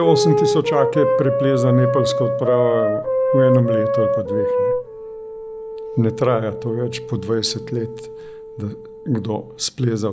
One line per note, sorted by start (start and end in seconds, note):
0.02 0.62 G#4
0.63 0.93 A#4
0.93 1.22 C5
1.22 2.42 C#5
2.42 3.03 D#5
3.04 3.63 C5
3.63 4.23 C#5
4.25 4.84 B4
4.84 9.69 A4